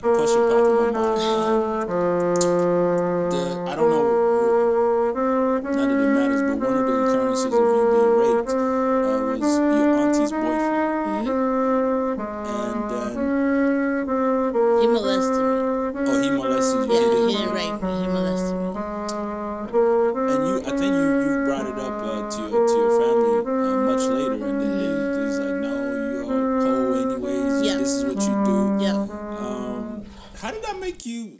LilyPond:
\new Staff \with { instrumentName = "bassoon" } { \time 4/4 \tempo 4 = 64 ais4 a4 f2 | ais4. c'8 cis'4 c'4 | ais4 c'4 d'4 dis'4 | c'4 gis4 cis'4 c'8 ais8 |
c'4 cis'8 c'8 ais8 gis8 fis4 | gis4 ais8 c'8 cis'4 gis4 | ais4 c'4 cis'2 | c'4 cis'4 g4 gis4 | }